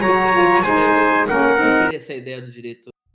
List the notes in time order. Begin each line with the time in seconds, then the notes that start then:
0.00 F#3 F#4 C#5 A#5
0.31 F4
0.62 G#3 D#4 C5 G#5
1.28 A#3 C#4 A#4 F#5
1.57 C4 D#4